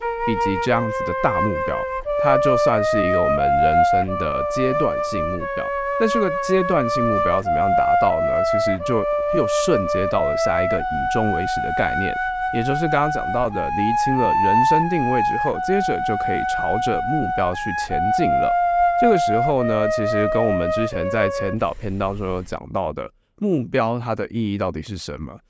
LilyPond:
\new Staff \with { instrumentName = "flute" } { \time 4/4 \tempo 4 = 89 ais'4 c''2 d''4 | dis''4 f''4 d''2 | cis''2 d''4 f''4 | e''4 d''2 e''4 |
fis''1 | gis''4 a''4 gis''4 fis''4~ | fis''2 gis''8 fis''8 f''4~ | f''4 dis''2 cis''4 | }